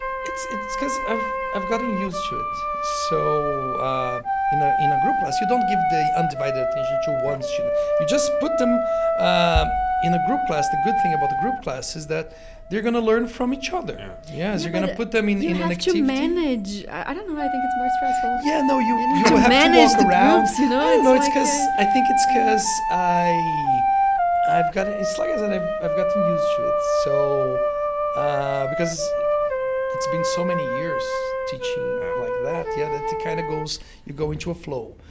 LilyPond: \new Staff \with { instrumentName = "flute" } { \time 4/4 \tempo 4 = 57 c''2 d''2 | g''4 fis''4 e''4 d''4 | e''4 fis''4 g''4 e''4~ | e''1~ |
e''8 fis''4 a''4 g''4 a''8~ | a''8 g''4 a''4 g''8 f''8 dis''8~ | dis''8 d''2~ d''8 e''8 d''8 | c''2 b'4 a'4 | }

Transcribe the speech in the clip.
It's it's because I've I've gotten used to it. So uh, in a in a group class, you don't give the undivided attention to one student. You just put them uh, in a group class. The good thing about the group class is that they're gonna learn from each other. Yeah. Yes, Yeah, you're gonna put them in, you in an have to manage. I, I don't know. I think it's more stressful. Yeah, no, you You you to will have to manage walk the around. groups, you know, I don't know. It's because uh, I think it's because I I've got it's like I said I've I've gotten used to it. So uh, because it's been so many years teaching Yeah. like that, yeah, that it kind of goes you go into a flow.